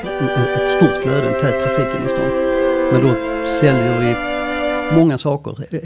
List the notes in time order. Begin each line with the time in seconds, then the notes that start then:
0.00 B3 G4 D5 G5
1.01 C4 C5 E5
2.02 E4 G4 C5
2.53 B3
3.02 A3 C5 F5
4.02 B3 D4 D5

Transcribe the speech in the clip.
ett, ett stort flöde, en tät trafik genom stan. Men då säljer vi många saker.